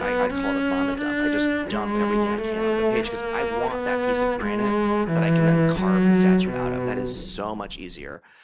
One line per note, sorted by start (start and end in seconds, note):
0.00 0.30 B3
0.30 0.97 C#4
0.97 1.65 D4
1.69 2.37 G#3
2.37 3.04 A3
3.04 3.71 A#3
3.71 4.39 B3
4.41 5.07 G#3
5.07 5.75 E3
5.77 6.45 F#3
6.45 7.13 B2